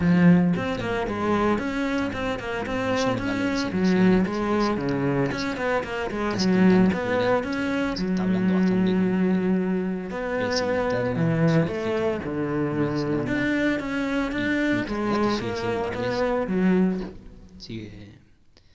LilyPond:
\new Staff \with { instrumentName = "cello" } { \time 4/4 \tempo 4 = 113 f4 c'8 ais8 gis4 cis'4 | c'8 ais8 c'4 cis'4 fis4 | gis4 cis4 cis'8 b8 ais8 gis8 | fis4 b4 cis'4 fis4~ |
fis2. b4~ | b4 e4 a4 d4~ | d4 d'4 cis'4 d'4 | gis4 ais4 b4 fis4 | }